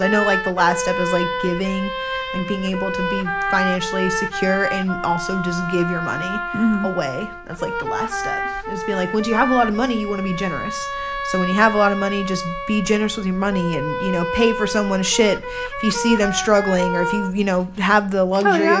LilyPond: \new Staff \with { instrumentName = "oboe" } { \time 4/4 \tempo 4 = 111 a'4 b'2 c''4~ | c''4 b'4 g'4 a'4 | g'4 f'2.~ | f'2 ais'8 a'8 g'4 |
a'4 d''4 cis''2~ | cis''1~ | cis''4 b'2. | ais'8 b'8 cis''8 ais'8 fis'8 gis'8 ais'4 | }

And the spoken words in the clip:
I know like the last step is like giving, like being able to be financially secure and also just give your money Mm-hmm. away. That's like the last step. Is being like once you have a lot of money, you want to be generous. So when you have a lot of money, just be generous with your money and you know pay for someone's shit if you see them struggling or if you you know have the oh, luxury yeah.